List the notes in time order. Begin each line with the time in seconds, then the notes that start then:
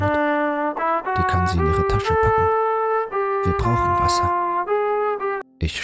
0.00 D4
0.78 E4
1.05 F#4
1.58 G4
2.04 A4
3.11 G4
3.63 F4
4.66 G#4
5.19 G4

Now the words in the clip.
mit. Die kann sie in ihre Tasche packen. Wir brauchen Wasser. Ich